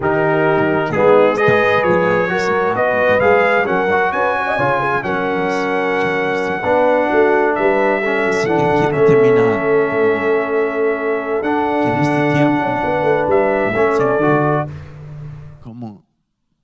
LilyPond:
<<
  \new Staff \with { instrumentName = "trumpet" } { \time 4/4 \tempo 4 = 131 ais'2 gis'4 dis''4 | cis''2 dis''4 f''4 | fis''4 gis''2 fis''4~ | fis''1~ |
fis''8 e''2 fis''4 e''8~ | e''1~ | e''4 fis''2.~ | fis''4 e''4. d''4. | }
  \new Staff \with { instrumentName = "horn" } { \time 4/4 g'2 dis'4 b'4~ | b'4 ais'4 b'2 | ais'4 b'8 cis''16 dis''16 cis''8 gis'8 ais'4~ | ais'2~ ais'8 b'4 fis'8~ |
fis'8 b'4 a'2~ a'8~ | a'1~ | a'1 | b'2 a'2 | }
  \new Staff \with { instrumentName = "trombone" } { \time 4/4 dis'2 b4 gis'4~ | gis'4 fis'2 gis'4 | cis'8 fis'4. f'4 cis'4~ | cis'2~ cis'8 d'4.~ |
d'4. cis'4 d'4 cis'8~ | cis'1~ | cis'4 d'2.~ | d'2 cis'4 fis'4 | }
  \new Staff \with { instrumentName = "tuba" } { \time 4/4 dis2 gis2 | f4 fis4 b4 gis4 | fis4 cis'4 cis4 fis4~ | fis2~ fis8 b4 a8~ |
a8 g4. fis8 e8 d8 a8~ | a1~ | a4 d'4 d4 d'8 cis'8 | b8 a8 g4 a4 d4 | }
>>